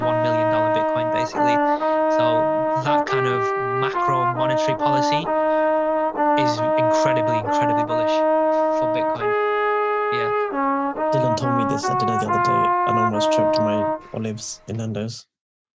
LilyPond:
\new Staff \with { instrumentName = "trombone" } { \time 4/4 \tempo 4 = 137 dis'2. d'4 | dis'2~ dis'8 d'8 g'4~ | g'4 f'4 dis'4 d'4 | dis'2 d'4 dis'4~ |
dis'4 d'4 dis'2~ | dis'4 gis'2. | cis'4 dis'4 cis'4 fis'4 | f'2 dis'2 | }